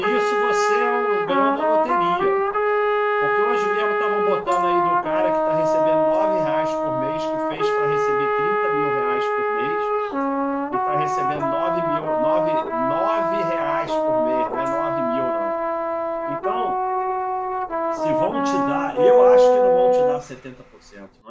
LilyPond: \new Staff \with { instrumentName = "trombone" } { \time 4/4 \tempo 4 = 95 gis'2 cis'8 dis'8 f'8 g'8 | gis'2. f'4 | dis'1 | gis'1 |
cis'4 fis'4 e'4 dis'4 | e'2 dis'4 e'4~ | e'2 fis'2 | e'8 dis'8 cis'4 b2 | }